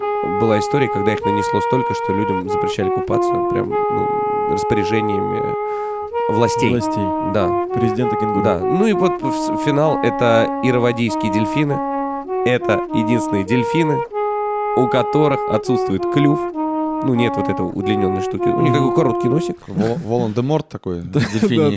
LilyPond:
\new Staff \with { instrumentName = "saxophone" } { \time 4/4 \tempo 4 = 98 gis'2 ais'2 | gis'8 fis'8 f'4 gis'2~ | gis'2 ais'4 dis'4 | f'8 fis'8 gis'4 fis'8 f'8 dis'4 |
cis'2 dis'4 cis'4 | fis'8 f'8 dis'4 ais'4 gis'4~ | gis'4. fis'8 f'4 dis'4 | cis'4 fis'4 f'2 | }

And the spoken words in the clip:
была история, когда их нанесло столько, что людям запрещали купаться прям ну, распоряжениями властей. Властей. Да. Президента кенгуру. Да. Ну и вот финал— это ирвадийские дельфины. Это единственные дельфины, у которых отсутствует клюв. Ну, нет вот этого удлиненной штуки. У них такой короткий носик. Вол- Волан-де-Морт такой, дельфиний.